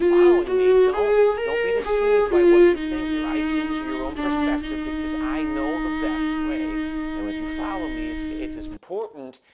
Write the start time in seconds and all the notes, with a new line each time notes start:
0.00 F4
0.47 F#4
0.93 G#4
1.37 A#4
1.85 G#4
2.31 F4
2.75 D#4
4.16 D4
4.62 D#4